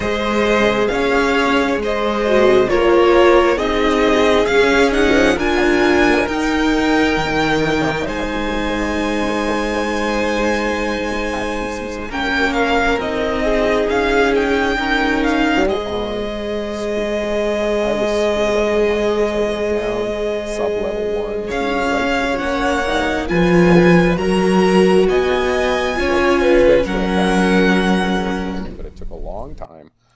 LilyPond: <<
  \new Staff \with { instrumentName = "violin" } { \time 4/4 \tempo 4 = 67 dis''4 f''4 dis''4 cis''4 | dis''4 f''8 fis''8 gis''4 g''4~ | g''4 gis''2.~ | gis''4. g''8 f''8 dis''4 f''8 |
g''4 f''8 dis''2~ dis''8~ | dis''1 | f''4 fis''4 gis''4 ais''4 | gis''2 fis''2 | }
  \new Staff \with { instrumentName = "violin" } { \time 4/4 c''4 cis''4 c''4 ais'4 | gis'2 ais'2~ | ais'4 c''2.~ | c''4. ais'4. gis'4~ |
gis'8 ais'4 c''2~ c''8~ | c''1 | cis''2 b'4 ais'4 | dis''4 cis''8 b'8 ais'2 | }
  \new Staff \with { instrumentName = "viola" } { \time 4/4 gis'2~ gis'8 fis'8 f'4 | dis'4 cis'8 dis'8 f'4 dis'4~ | dis'1~ | dis'4. cis'4 dis'4.~ |
dis'8 cis'4 gis'2~ gis'8~ | gis'1~ | gis'4 cis'8 dis'8 f'4 fis'4~ | fis'4 f'4 cis'2 | }
  \new Staff \with { instrumentName = "cello" } { \time 4/4 gis4 cis'4 gis4 ais4 | c'4 cis'4 d'4 dis'4 | dis4 gis2.~ | gis4. ais4 c'4 cis'8~ |
cis'8 dis'4 gis2~ gis8~ | gis1 | cis'4 ais4 f4 fis4 | b4 cis'4 fis2 | }
>>